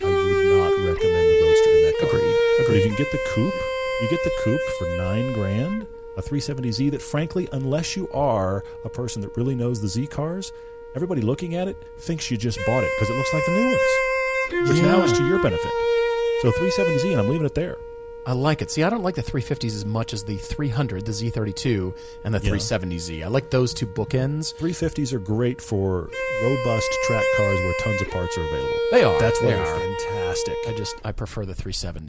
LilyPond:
\new Staff \with { instrumentName = "violin" } { \time 4/4 \tempo 4 = 62 g'4 a'4 ais'4 c''4~ | c''2 ais'2~ | ais'1~ | ais'4 c''2 f'4 |
ais'4 b'4 ais'2~ | ais'1~ | ais'2. c''4~ | c''4 ais'2. | }